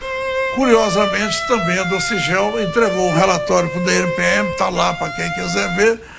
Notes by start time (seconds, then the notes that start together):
0.01 C5
0.60 D5
1.20 E5
1.76 F5
2.36 D5
3.53 C5
4.74 F5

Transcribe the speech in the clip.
Curiosamente, também a Docigel entregou um relatório para o DNPM, está lá para quem quiser ver,